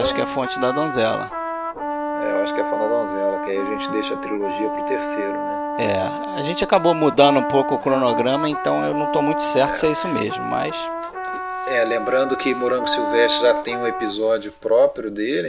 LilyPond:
\new Staff \with { instrumentName = "trombone" } { \time 4/4 \tempo 4 = 136 cis'4 fis'2 e'4 | d'1 | cis'2 d'2~ | d'2.~ d'16 e'8.~ |
e'16 d'4. cis'8 d'8 e'8 fis'8.~ | fis'16 d'2 e'4 fis'8.~ | fis'16 e'4 fis'2~ fis'8.~ | fis'4 d'2 fis'4 | }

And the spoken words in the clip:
acho que é a fonte da donzela. É, eu acho que é Fonte da Donzela, que aí a gente deixa a trilogia pro terceiro, né? É, a gente acabou mudando um pouco o cronograma, então eu não estou muito certo se é isso mesmo, mas É, lembrando que Morango Silvestre já tem um episódio próprio dele,